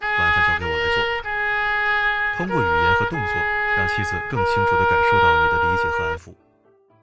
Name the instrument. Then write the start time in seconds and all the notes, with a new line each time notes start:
oboe
0.01 G#4
0.60 A#4
1.24 G#4
2.49 A#4
3.12 G#4
4.35 A#4